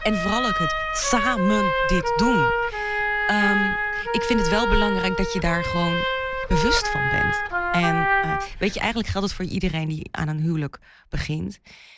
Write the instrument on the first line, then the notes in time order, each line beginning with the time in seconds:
oboe
0.00 D#5
1.02 C#5
1.35 C5
2.03 A#4
2.71 G#4
4.05 A#4
5.44 C5
6.49 A#4
6.81 G#4
7.50 F4
7.81 G4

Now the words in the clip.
En vooral ook het samen dit doen. Ehm, ik vind het wel belangrijk dat je daar gewoon bewust van bent. En eh, weet je, eigenlijk geldt het voor iedereen die aan een huwelijk begint.